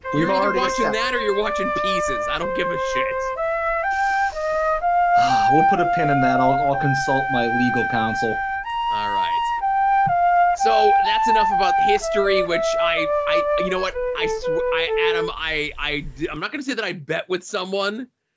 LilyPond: \new Staff \with { instrumentName = "flute" } { \time 4/4 \tempo 4 = 125 c''2. d''4~ | d''4 c''2 e''4 | g''4 dis''4 f''4 g''4 | f''2 g''2~ |
g''2 ais''2 | g''4 f''4 g''4 a''4 | g''4 e''8 d''8 e''4 d''4~ | d''8 cis''8 b'8 a'8 b'4 a'4 | }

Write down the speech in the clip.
You're either watching established- that or you're watching pieces. I don't give a shit. We'll put a pin in that. I'll, I'll consult my legal counsel. All right. So that's enough about history, which I, I, you know what, I, sw- I, Adam, I, I, I'm not going to say that I bet with someone,